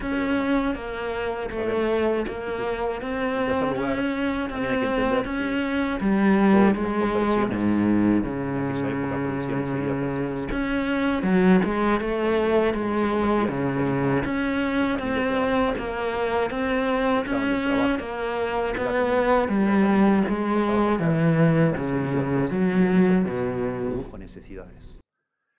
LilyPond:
\new Staff \with { instrumentName = "cello" } { \time 4/4 \tempo 4 = 80 cis'4 ais4 a4 ais4 | c'4 cis'4 c'4 cis'4 | g4 gis4 gis,4 cis4~ | cis2 cis'4 fis8 gis8 |
a4 gis4 cis4 cis'4 | c'4 ais4 c'4 cis'4 | ais4 b4 g4 gis4 | e4 cis4 fis4 b,4 | }